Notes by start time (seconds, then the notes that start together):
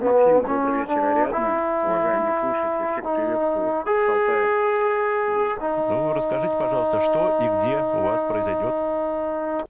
0.00 B3
0.46 C#4
0.87 D4
1.32 E4
3.03 D#4
3.85 G#4
5.60 D#4